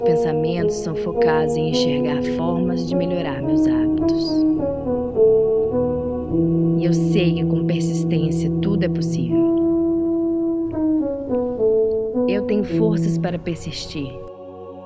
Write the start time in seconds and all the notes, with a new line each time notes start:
0.00 A#3
0.58 G#3
1.14 A#3
1.71 B3
2.90 C#4
3.42 D#4
4.00 E4
4.26 D#4
4.58 C#4
4.85 B3
5.15 A3
5.71 B3
6.29 E3
9.29 E4
10.72 D#4
10.99 C#4
11.29 B3
11.57 A3
12.13 B3
12.69 E3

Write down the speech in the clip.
pensamentos são focados em enxergar formas de melhorar meus hábitos. E eu sei que com persistência tudo é possível. Eu tenho forças para persistir